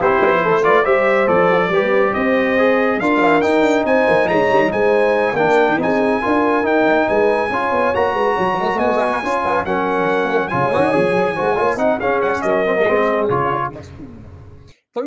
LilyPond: <<
  \new Staff \with { instrumentName = "trumpet" } { \time 4/4 \tempo 4 = 140 c''4. d''8 e''4 d''4~ | d''4 dis''2 f''4 | g''4 gis''4 ais''4 gis''4~ | gis''8 g''4 gis''2 g''8~ |
g''8 gis''2 ais''4.~ | ais''8 gis''2 fis''4.~ | fis''8 gis''2. fis''8 | f''8 fis''8 dis''2 cis''4 | }
  \new Staff \with { instrumentName = "horn" } { \time 4/4 g'4 a'8 b'8 c''2 | b'4 c''2 ais'4~ | ais'4 c''4 cis''4 c''4~ | c''8 ais'4 gis'4 ais'4.~ |
ais'8 b'4 cis''4. b'8 cis''8 | ais'8 dis''4 cis''8 b'8 ais'4.~ | ais'8 cis''2 c''8 cis''8 dis''8 | gis'4 ais'4 gis'2 | }
  \new Staff \with { instrumentName = "trombone" } { \time 4/4 e'4. f'8 g'4 a'4 | g'2 gis'4 f'4 | dis'1~ | dis'8 d'4 dis'4 f'4 dis'8~ |
dis'4. f'4 fis'4.~ | fis'4. f'4 cis'4.~ | cis'8 f'8 fis'8 gis'4 fis'8 f'8 dis'8 | cis'4. c'16 ais16 c'4 f'4 | }
  \new Staff \with { instrumentName = "tuba" } { \time 4/4 c'8 b8 a4 g4 f4 | g4 c'2 d'4 | dis'8 d'8 c'8 ais8 gis8 g8 gis4~ | gis8 ais4 c'4 d'4 dis'8~ |
dis'8 gis4 cis'8 b8 ais8 gis8 fis8~ | fis8 b4 cis'4 fis4.~ | fis8 cis8 dis8 f8 fis8 gis8 ais8 c'8 | cis'4 fis4 gis4 cis4 | }
>>